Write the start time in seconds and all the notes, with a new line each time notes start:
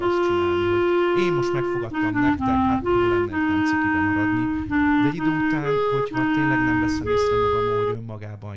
0.00 F4
1.90 D#4
2.12 D4
2.36 C4
2.81 F4
3.28 D#4
4.67 D4
5.15 D#4
5.61 G#4
6.10 D#4
7.02 G#4